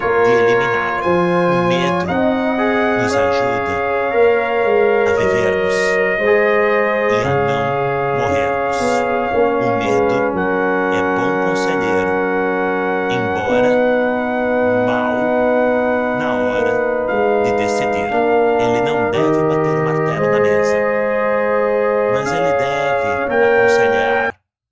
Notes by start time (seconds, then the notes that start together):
0.00 A#3 F4 A#4 C#5
1.01 F3 C5 G#5
1.80 C#5
2.05 C4 D#4 D#5 F#5
2.58 G#4
3.09 C#4 C#5 F5
4.11 A#3 A#4
4.64 G#3
5.16 F#3 D#5
6.18 G#3 C5
6.25 G#4
7.22 C#3 C#5 F5
8.28 C#4
8.79 B3
9.31 A#3 C#4
9.83 G#3 B4
10.33 F#3 A#4 F#5
13.42 B3 D#4 B4
16.55 A#3
17.07 G#3 F5
18.09 A#3 D4 A#4
19.13 D#3 G4 D#5
20.16 G#3 G#4 C5
22.22 C#4 C#5 F5
23.28 A#3 A#4 G5